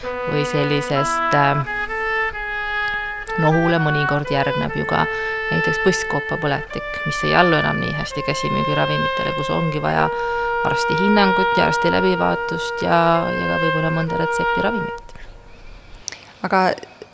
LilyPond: \new Staff \with { instrumentName = "oboe" } { \time 4/4 \tempo 4 = 128 b2 e'4. gis'8 | a'4 gis'2 a'8 g'8 | fis'4 b'4 a'2~ | a'2~ a'16 d''4.~ d''16~ |
d''4~ d''16 c''2~ c''8.~ | c''4~ c''16 ais'2~ ais'8.~ | ais'1 | c''2 ais'2 | }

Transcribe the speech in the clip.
või sellisest äh, nohule mõnikord järgneb ju ka näiteks põskkooppapõletik, mis ei allu enam nii hästi käsimüügiravimitele, kus ongi vaja arsti hinnangut ja arsti läbivaatust ja, ja ka võib-olla mõnda retseptiravimit. aga